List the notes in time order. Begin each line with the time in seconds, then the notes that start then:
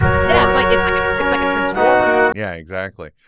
0.00 F#3 F#4 A#4 C#5
1.18 C#4
1.73 B3 D#4 F#4 F#5
2.04 A#3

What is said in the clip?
yeah, it's like it's like a, it's like a transformer. yeah, exactly.